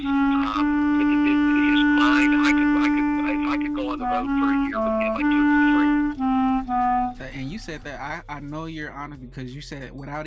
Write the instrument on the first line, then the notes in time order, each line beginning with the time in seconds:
clarinet
0.00 C#4
0.54 D4
3.98 B3
4.22 C#4
4.70 A3
5.17 D4
6.16 C4
6.64 B3